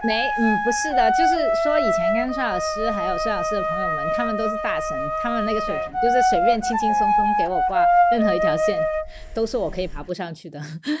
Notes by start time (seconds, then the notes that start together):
0.00 G#5
0.90 F#5
1.35 E5
2.27 D#5
5.90 F#5
6.33 F5
6.60 F#5
6.72 A5
6.79 G#5
7.48 F#5
7.73 F5
8.17 D#5